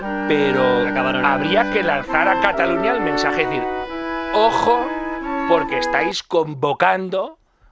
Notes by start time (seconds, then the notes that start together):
0.00 G3 D4 A#4 G5
1.18 B4
2.04 C4 E4 C5 A5
2.50 C#4 G4 A#4 E5
2.74 A4
2.96 D4 F#4 F#5
3.40 D#4 B4
3.86 E4 G#5
4.78 D#4
5.20 C#4 C#5 A5
5.67 B3 G#4 G#5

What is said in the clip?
pero Acabaron habría que lanzar a Cataluña el mensaje, decir, ojo, porque estáis convocando